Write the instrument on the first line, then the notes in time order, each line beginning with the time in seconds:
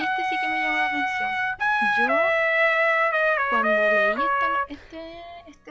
trumpet
0.00 F#5
1.59 G#5
2.08 E5
3.12 D#5
3.37 C#5
3.63 D#5
4.16 C#5